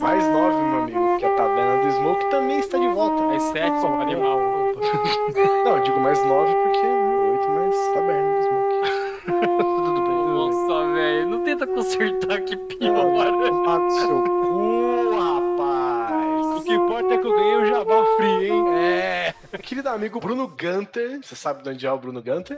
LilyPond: \new Staff \with { instrumentName = "saxophone" } { \time 4/4 \tempo 4 = 101 dis'4. f'8 g'2~ | g'8 f'8 dis'4 d'4 g'4 | gis'4 g'2.~ | g'2.~ g'8 f'8~ |
f'2.~ f'8 fis'8~ | fis'4. f'2~ f'8~ | f'2. dis'4 | f'8 fis'8 gis'4 a'4 f'4 | }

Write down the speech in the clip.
Mais nove, meu amigo, porque a taberna do Smoke também está de volta. Mais 7, o animal. Opa. Não, eu digo mais nove porque, né? Oito mais taberna do Smoke. tudo bem, tudo bem. Nossa, velho, não tenta consertar que pior. Tomar no seu cu, rapaz. O que importa é que eu ganhei o jabá free, hein? É. Querido amigo Bruno Gunter, você sabe de onde é o Bruno Gunter?